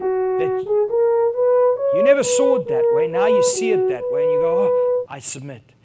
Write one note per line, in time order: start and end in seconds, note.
0.00 0.65 F#4
0.65 0.87 G#4
0.89 1.34 A#4
1.34 1.76 B4
1.76 2.20 C#5
2.20 2.65 B4
2.66 3.09 A#4
3.09 3.53 B4
3.53 3.97 F#4
3.98 5.06 B4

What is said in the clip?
that you never saw it that way. Now you see it that way and you go, oh, I submit.